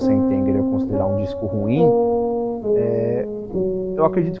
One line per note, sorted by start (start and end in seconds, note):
0.00 0.87 C4
0.91 1.75 C#4
1.75 2.62 A#3
2.62 3.49 G#3
3.53 4.39 F#3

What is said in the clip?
Sentenger, eu considerar um disco ruim, é, eu acredito